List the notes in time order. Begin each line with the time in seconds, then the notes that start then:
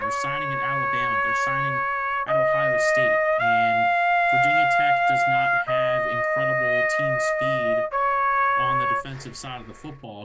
0.00 C#5
2.27 D#5
3.39 F5
5.67 D#5
7.91 C#5